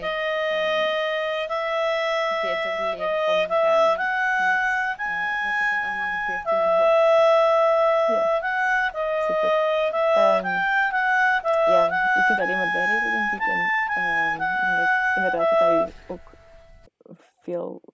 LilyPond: \new Staff \with { instrumentName = "clarinet" } { \time 4/4 \tempo 4 = 121 dis''2. e''4~ | e''2 dis''4 e''4 | fis''2 gis''2~ | gis''4 e''2.~ |
e''4 fis''4 dis''2 | e''4 g''4 fis''4 e''4 | fis''4 gis''2 a''4 | gis''4 fis''2 e''4 | }